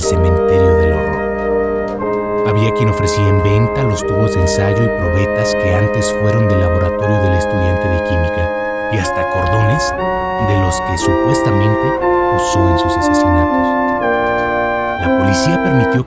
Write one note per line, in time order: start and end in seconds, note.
0.00 1.99 G3
0.00 2.00 A#3
0.00 1.99 A#4
0.00 1.99 D#5
1.99 3.99 G#3
1.99 9.02 D#4
1.99 3.99 G#4
1.99 3.98 C5
3.98 4.98 G3
3.98 5.01 A#4
3.98 6.98 D#5
4.98 8.97 G#3
4.98 9.01 C5
7.00 9.98 G#5
8.97 9.97 C#4
8.97 9.97 F4
8.97 11.01 C#5
9.97 10.99 F#3
9.97 10.97 F#4
9.97 11.98 A#5
10.99 11.99 E4
10.99 11.98 G4
10.99 13.00 C5
11.98 14.98 F4
11.98 12.51 F4
11.98 14.00 A5
12.52 13.00 E4
13.00 13.49 D4
13.00 15.00 D5
13.49 13.99 C4
14.00 15.00 A#3
14.00 15.99 G5
15.00 15.99 C4
15.00 15.99 E4
15.00 15.51 C5
15.52 15.99 A#4